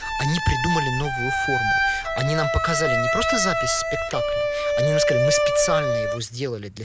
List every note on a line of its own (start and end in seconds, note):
0.00 1.03 A5
1.04 2.04 G5
2.04 4.11 E5
4.12 6.19 D5